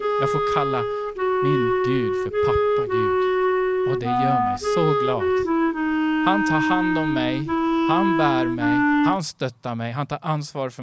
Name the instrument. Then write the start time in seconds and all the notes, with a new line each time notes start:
clarinet
0.00 G#4
1.15 F#4
2.29 G#4
2.86 F#4
4.00 B3
4.60 G#4
5.16 F#4
5.44 E4
5.72 D#4
7.45 E4
8.57 D4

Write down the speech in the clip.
Jag får kalla min Gud för pappa Gud. Och det gör mig så glad. Han tar hand om mig, han bär mig, han stöttar mig, han tar ansvar för